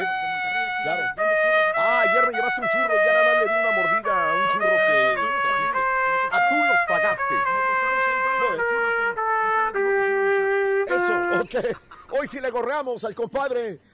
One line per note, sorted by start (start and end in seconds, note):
0.00 1.14 F#5
1.17 1.73 D#5
1.73 2.30 E5
2.32 2.61 F#5
2.61 2.88 E5
2.88 3.45 D#5
3.45 4.02 E5
4.04 4.59 C#5
4.59 5.16 D#5
5.16 5.73 C#5
5.73 6.30 C5
6.31 6.87 F5
6.87 7.15 D#5
7.17 7.45 C#5
7.45 8.57 C5
8.57 9.14 A#4
9.16 9.73 A4
9.74 10.88 G4
10.89 11.46 F4